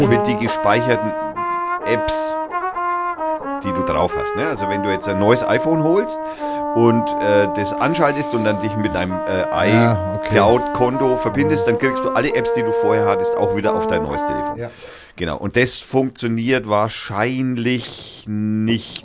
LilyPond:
\new Staff \with { instrumentName = "trombone" } { \time 4/4 \tempo 4 = 132 gis4 dis'2 f'4 | dis'4. f'16 fis'16 f'4 dis'8 cis'8 | c'4 gis'4 d'4 dis'4~ | dis'2 d'2~ |
d'1 | dis'2. d'4 | dis'4 ais4 c'4 ais4~ | ais2 a4 d'4 | }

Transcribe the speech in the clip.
Beispiel die gespeicherten Apps, die du drauf hast. Ne? Also wenn du jetzt ein neues iPhone holst und äh, das anschaltest und dann dich mit deinem äh, Ja, okay. iCloud-Konto verbindest, dann kriegst du alle Apps, die du vorher hattest, auch wieder auf dein neues Telefon. Ja. Genau. Und das funktioniert wahrscheinlich nicht.